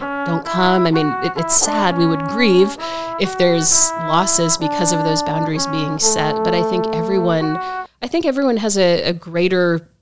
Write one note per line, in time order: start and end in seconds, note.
0.00 0.44 C#4
0.44 0.90 E4
0.93 1.36 F#4
1.36 1.59 E4
1.64 1.87 D4
1.87 2.78 C#4
2.78 3.23 E4
3.23 3.70 F#4
3.70 4.59 E4
4.59 5.52 D4
5.54 6.00 C#4
6.00 7.39 A3
7.40 7.86 F#4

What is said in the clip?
don't come. I mean, it, it's sad. We would grieve if there's losses because of those boundaries being set. But I think everyone, I think everyone has a, a greater